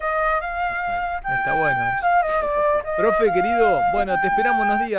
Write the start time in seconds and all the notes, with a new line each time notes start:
0.00 D#5
0.40 F5
1.23 G5
2.02 F5
2.22 D#5
2.41 D5
2.84 D#5
3.25 F5
4.07 G5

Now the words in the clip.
Perfecto. Está bueno eso. Profe, querido, bueno, te esperamos unos días,